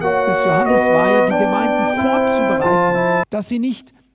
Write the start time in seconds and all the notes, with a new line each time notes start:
0.00 A#3 F#4 C#5 F#5
0.65 B3 B4 D#5
1.29 D4 D5 G5
1.96 C4 E4 C5
2.60 F3 F4 A5
2.94 E4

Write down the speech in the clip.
des Johannes war ja, die Gemeinden vorzubereiten, dass sie nicht